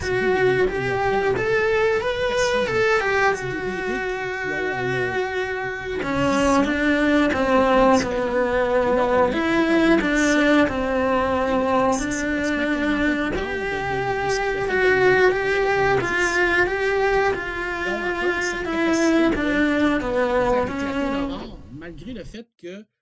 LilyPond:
\new Staff \with { instrumentName = "cello" } { \time 4/4 \tempo 4 = 90 fis'4 g'4 a'4 b'4 | a'8 g'8 fis'2.~ | fis'4 cis'4 d'4 c'4 | b2 e'4 d'4 |
c'2 d'2 | g'2 fis'4 g'4 | f'4 g'4 f'2 | e'4 d'4 b4 cis'4 | }